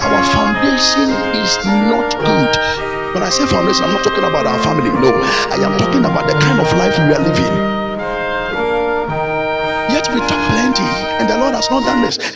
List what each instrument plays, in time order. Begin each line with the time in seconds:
0.00 double bass C#4, trombone F4, oboe G#4 C#5
0.53 double bass C4, trombone D#4, oboe D#5
1.08 double bass G#3, oboe C5 F5
1.63 double bass A#3, trombone D4, oboe A#4
2.21 double bass D#3, trombone D#4, oboe G5
2.76 double bass D#4, trombone G4, oboe D#5
3.29 double bass C4, oboe C5
4.38 double bass A3, trombone F4
4.94 double bass A#3, oboe A#4 D5
5.25 double bass G#3
5.49 double bass G3, trombone G4, oboe D#5
5.77 double bass F3
6.03 double bass D#3, trombone F4, oboe F5
6.32 double bass D3
6.60 double bass D#3, trombone D#4, oboe G5
7.17 double bass F3, oboe D#5
7.43 double bass G3
7.96 double bass G#3, oboe C5 F5
8.52 double bass A#3, trombone D4, oboe A#4
9.08 double bass D#3, trombone D#4, oboe G5
9.63 double bass D#4
10.17 double bass D4, trombone F4, oboe G#5
10.72 double bass D#4, oboe G5
11.02 trombone D#4
11.58 oboe A#5
11.82 double bass D4, trombone F4